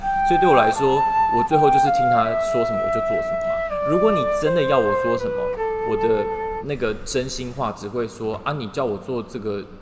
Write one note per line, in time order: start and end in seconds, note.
0.00 0.74 G5
0.74 1.48 A5
1.50 1.86 G5
1.86 2.22 F5
2.22 3.69 E5
3.69 4.43 D5
4.44 5.18 C5
5.18 5.55 B4
5.56 6.67 A4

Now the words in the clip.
所以对我来说，我最后就是听他说什么我就做什么嘛。如果你真的要我说什么，我的。那个真心话只会说啊，你叫我做这个，